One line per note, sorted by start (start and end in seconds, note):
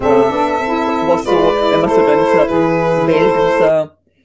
0.00 0.31 A3
0.00 0.28 C4
0.00 1.24 A4
0.00 1.25 E5
0.28 0.60 B3
0.28 0.59 D4
0.60 1.22 C4
0.60 1.23 E4
1.23 1.86 G#3
1.23 1.54 F4
1.23 1.83 B4
1.23 1.87 D5
1.56 3.71 E4
1.83 2.49 A3
1.83 2.44 A4
1.83 2.47 C5
2.47 3.12 E3
2.47 3.09 G#4
2.47 3.07 B4
3.07 3.71 A3
3.07 3.71 A4
3.07 3.69 C5